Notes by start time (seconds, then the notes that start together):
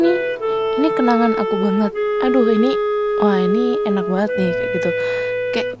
0.00 B4
0.39 A4
1.92 G#4
4.24 B4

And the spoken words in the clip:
nih ini kenangan aku banget. Aduh ini wah ini enak banget nih kayak gitu. Kayak